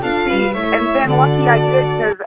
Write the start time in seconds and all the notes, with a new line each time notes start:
0.00 D4 F4 A4 F5
0.28 G3 B4
0.53 A3 E4 C#5 E5
1.04 D3 F#4 A4 D5